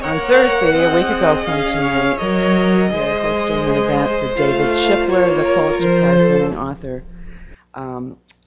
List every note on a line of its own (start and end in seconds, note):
0.00 0.73 A#3
0.00 0.76 A#4
0.00 0.72 C#5
0.00 1.45 F#5
0.73 1.45 C4
0.73 2.20 G#4
0.73 1.81 D#5
1.45 2.17 C#4
1.45 2.17 F5
1.81 2.89 C#5
2.17 2.91 F#3
2.17 2.90 A#4
2.17 4.34 D#5
2.90 4.36 G#3
2.90 4.34 G#4
2.90 5.42 C5
4.35 5.07 A3
4.35 6.52 F4
4.35 5.08 F5
5.07 5.78 A#3
5.07 5.81 C#5
5.42 6.14 A#4
5.78 6.51 F3
5.78 6.53 C5
6.18 6.54 A4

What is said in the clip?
on Thursday, a week ago from tonight, we are hosting an event for David Shipler, the Pulitzer Prize winning author um,